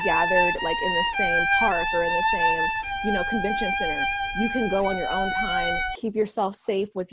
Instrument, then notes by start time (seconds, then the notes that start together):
violin
0.00 A5
0.57 A#5
1.13 G5
1.70 A5
2.83 G5
4.83 F#5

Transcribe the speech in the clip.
gathered like in the same park or in the same you know convention center you can go on your own time keep yourself safe with